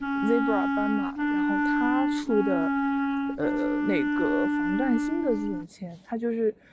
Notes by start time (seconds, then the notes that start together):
0.00 C#4
1.15 D4
2.24 C#4
3.37 D4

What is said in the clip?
Zebra 斑马，然后它出的，呃，那个防断芯的这种铅，它就是